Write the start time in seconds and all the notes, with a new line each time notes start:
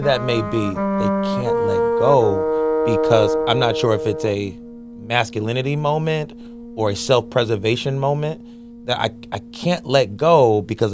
0.01 G#3
0.74 G3
1.44 A#3
2.19 D#3
4.32 A#3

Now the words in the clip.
that may be, they can't let go because I'm not sure if it's a masculinity moment or a self-preservation moment that I, I can't let go because